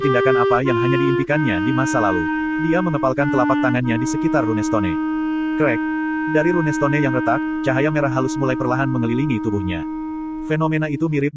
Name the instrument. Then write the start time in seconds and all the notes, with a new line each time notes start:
clarinet
0.00 G4
0.63 F4
1.27 D#4
3.15 D4
3.80 D#4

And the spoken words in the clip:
tindakan apa yang hanya diimpikannya di masa lalu. Dia mengepalkan telapak tangannya di sekitar runestone. Crack. Dari runestone yang retak, cahaya merah halus mulai perlahan mengelilingi tubuhnya. Fenomena itu mirip